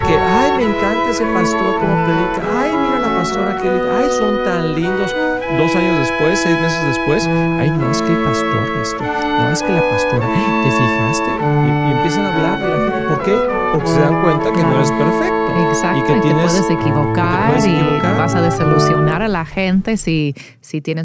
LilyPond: <<
  \new Staff \with { instrumentName = "oboe" } { \time 4/4 \tempo 4 = 100 cis''4 e''4 cis''4 b'4 | e''2 dis''2 | fis''4 gis''2.~ | gis''4 e''2 fis''4 |
gis''4 a''2 fis''4~ | fis''2 e''8 d''8 cis''8 d''8 | cis''1~ | cis''4 e''2 d''4 | }
  \new Staff \with { instrumentName = "flute" } { \time 4/4 a'4 b'4. a'4. | gis'4 fis'2. | b'1~ | b'4 cis''2 a'4 |
b'4 cis''2 a'4~ | a'4 d''8 cis''8 b'8 a'8 gis'4 | a'1~ | a'2~ a'8 g'8 fis'4 | }
  \new Staff \with { instrumentName = "saxophone" } { \time 4/4 fis'4 e'2. | b8 e'8 cis'8 ais8 b2 | fis'8 dis'8 e'2.~ | e'2. d'4~ |
d'4 e'2 d'4~ | d'8 e'8 fis'4 b4 e'4~ | e'1~ | e'4 a8 b8 cis'4 a4 | }
  \new Staff \with { instrumentName = "double bass" } { \time 4/4 fis4 gis4 a4 e8 fis8 | gis8 cis'8 a8 fis8 b2 | dis'8 b8 e'2. | e4 a2 d'4 |
b4 a2 d4 | d'8 cis'8 b8 a8 gis8 fis8 e4 | a1 | a,4 cis4 a,4 d4 | }
>>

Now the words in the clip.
Que, ay, me encanta ese pastor, cómo predica. Ay, mira la pastora que Ay, son tan lindos. Dos años después, seis meses después. Ay, no es que el pastor esto. No es que la pastora. ¿Te fijaste? Y, empiezan a hablar de la gente. ¿Por qué? Porque se dan cuenta que no eres perfecto. Exacto. Y que te puedes equivocar y vas a desilusionar a la gente si, si tienen